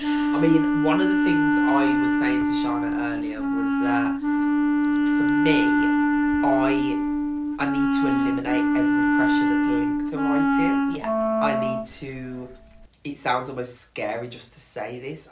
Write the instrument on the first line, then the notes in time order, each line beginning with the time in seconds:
clarinet
0.00 D4
3.35 C#4
4.19 D4
7.59 C#4
8.44 D4
10.12 C#4
11.01 A3